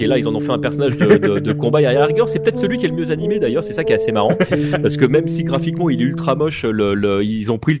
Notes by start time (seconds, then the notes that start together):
0.00 D3
1.91 A3
2.52 B3
3.20 G#3
3.82 A3
4.49 D3
5.11 E3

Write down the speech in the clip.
Et là, ils en ont fait un personnage de, de, de combat. Et à la rigueur, c'est peut-être celui qui est le mieux animé d'ailleurs. C'est ça qui est assez marrant parce que même si graphiquement il est ultra moche, le, le- ils ont pris le